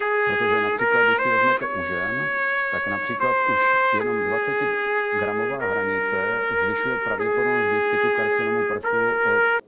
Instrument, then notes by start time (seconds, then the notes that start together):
trumpet
0.00 G#4
0.78 A#4
1.18 C5
1.60 C#5
3.20 C5
4.00 G#4
5.60 A#4
7.19 G#4
8.83 A#4